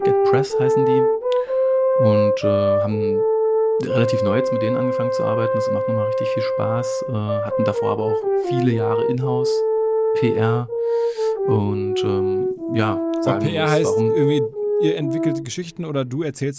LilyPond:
\new Staff \with { instrumentName = "horn" } { \time 4/4 \tempo 4 = 124 g'4 a'4. b'8 c''4~ | c''4 d''4 a'2 | c''1~ | c''2. d''8 c''8 |
ais'8 a'8 g'8 f'8 ais'4 a'4~ | a'2 ais'4 a'8 g'8 | fis'2 e'2 | a'2 gis'4 e'4 | }